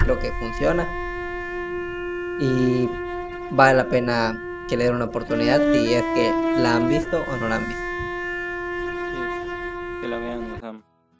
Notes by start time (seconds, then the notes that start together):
0.00 F4
5.28 D4
5.85 E4
7.03 F4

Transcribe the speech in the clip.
Creo que funciona. Y vale la pena que le den una oportunidad si es que la han visto o no la han visto. Sí, que la vean, o sea.